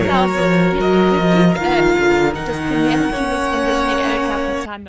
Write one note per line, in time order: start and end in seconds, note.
0.00 0.36 F#3
0.00 1.58 F#4
0.00 3.11 A#4
0.00 0.76 C#5
0.37 0.76 F3
0.78 1.15 F#3
0.78 1.54 D#5
1.15 1.54 F3
1.54 1.96 D#3
1.54 2.33 F4
1.54 2.32 F5
1.98 2.34 D3
2.33 3.11 D#3
2.33 3.11 D#4
2.33 4.66 F#5
3.11 4.66 A#3
3.11 4.66 C#4
3.11 4.66 C#5